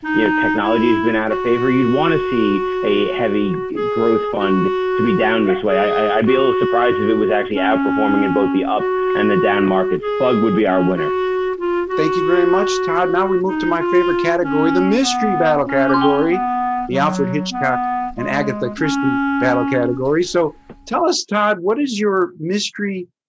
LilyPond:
\new Staff \with { instrumentName = "clarinet" } { \time 4/4 \tempo 4 = 96 dis'4 e'4 fis'2~ | fis'2 gis'4 fis'4~ | fis'4 gis'4 fis'2 | cis'2 fis'2 |
gis'4 cis'8 fis'4 f'8 fis'4~ | fis'4. dis'8 f'4 cis'4 | b4 cis'4 b4 fis4 | b4 gis4 cis'2 | }